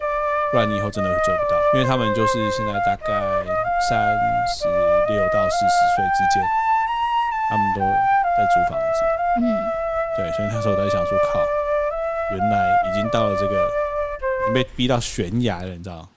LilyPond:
\new Staff \with { instrumentName = "flute" } { \time 4/4 \tempo 4 = 131 d''2 dis''4 d''4 | c''2 f''8 dis''8 d''8 dis''8 | f''2 d''4 dis''4 | f''4 g''4 a''4 ais''4 |
a''4 g''4 f''4 e''4 | f''8 e''2~ e''8 d''4~ | d''2 e''4 f''4 | e''8 d''2~ d''8 c''4 | }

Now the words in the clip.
不然你以后真的会追不到。因为他们就是现在大概三十六到四十岁之间，他们都在租房子。嗯，对，所以那时候我在想说，靠，原来已经到了这个，已经被逼到悬崖了，你知道？